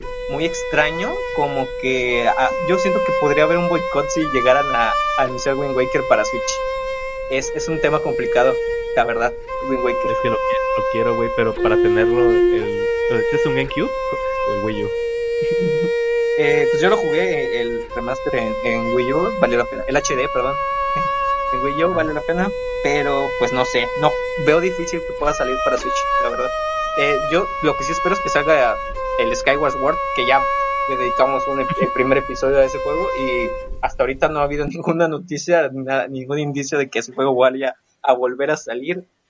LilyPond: \new Staff \with { instrumentName = "viola" } { \time 4/4 \tempo 4 = 57 b'2 c''2 | d''4 c''2 ais'4~ | ais'4 c''2 f'4 | ais'4 c''4 ais'2~ |
ais'4 c''2 cis''4~ | cis''4 b'2. | dis''8 cis''8 dis''4 cis''4. c''8 | cis''2. c''4 | }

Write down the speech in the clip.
muy extraño como que ah, yo siento que podría haber un boicot si llegaran a, a anunciar Wind Waker para Switch. Es, es un tema complicado, la verdad, Wind Waker. Es que lo, lo quiero, güey, pero para tenerlo, el, ¿es un GameCube o el Wii U? Eh, pues yo lo jugué el remaster en, en Wii U, valió la pena. El HD, perdón. En Wii U valió la pena, pero pues no sé, no veo difícil que pueda salir para Switch, la verdad. Eh, yo lo que sí espero es que salga el Skyward Sword, que ya le dedicamos un el primer episodio a ese juego y hasta ahorita no ha habido ninguna noticia, nada- ningún indicio de que ese juego vaya a volver a salir